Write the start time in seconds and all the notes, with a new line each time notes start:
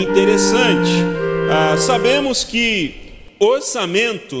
0.00 G3 D4 A#4
0.59 F3
1.10 E3 C5
1.17 G4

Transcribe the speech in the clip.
interessante. Ah, sabemos que orçamento